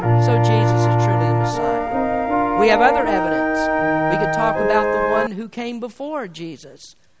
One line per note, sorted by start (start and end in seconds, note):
0.00 1.52 A#2
0.00 1.90 D4
0.00 1.52 F4
0.00 1.50 A#4
1.52 1.90 A#3
1.52 4.53 A#4
1.52 3.04 F5
1.91 2.26 C4
1.91 2.28 D#4
2.26 2.62 D4
2.26 2.67 F4
2.62 3.00 A#3
2.69 3.04 D4
3.03 3.78 D#4
3.03 5.27 D#4
3.03 4.53 G5
3.78 4.53 D#3
4.53 5.27 G#3
4.53 5.27 C5
4.53 5.27 G#5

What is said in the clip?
So Jesus is truly the Messiah. We have other evidence. We could talk about the one who came before Jesus